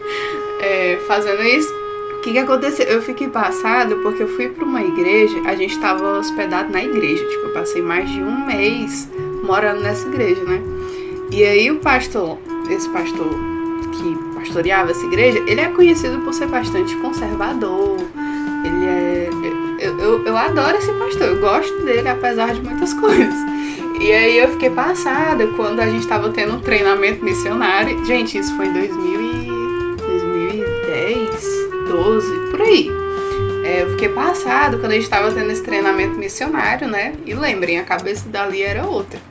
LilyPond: \new Staff \with { instrumentName = "clarinet" } { \time 4/4 \tempo 4 = 53 gis'2. fis'4 | e'4 dis'4 gis'4 cis'4 | fis'2. e'4~ | e'4 f'4 e'2 |
d'4 e'8 f'8 g'2 | d'4 e'4 f'4. g'8 | f'8 e'8 d'8 e'8 f'8 a'8 ais'8 a'16 g'16 | fis'4 g'2 fis'8 e'8 | }